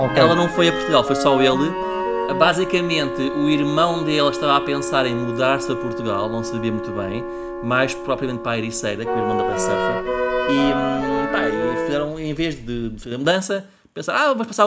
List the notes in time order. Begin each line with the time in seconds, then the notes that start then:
0.00 G#3 D#4 C5 G#5
0.50 C4 G#4
0.57 D#5
1.02 C#4 C#5 F5
1.51 F#3 F#4 A#5
1.80 G#3
2.03 A#3
2.29 F#3
2.52 C#4 F4 G#5
9.02 A#3 F#4 F#5
9.51 F#3 A#4 E5
10.03 B3 B4 D#5
10.53 G#3 B3 E5
11.00 A3 C#4 A4 C#5
11.27 D4
11.51 E3 E4 B4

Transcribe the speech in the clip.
Okay. ela não foi a Portugal, foi só ele Basicamente, o irmão dele estava a pensar em mudar-se a Portugal, não sabia muito bem, mais propriamente para a Ericeira, que o irmão dele é surfer, e, hum, pá, e fizeram, em vez de fazer a mudança, pensaram, ah, vamos passar